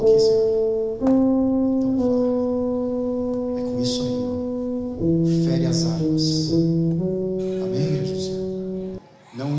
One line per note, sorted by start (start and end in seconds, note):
0.00 1.00 A3
1.00 1.97 C4
1.97 4.97 B3
4.99 5.96 E3
5.96 6.46 D#3
6.49 6.98 E3
6.98 8.98 F#3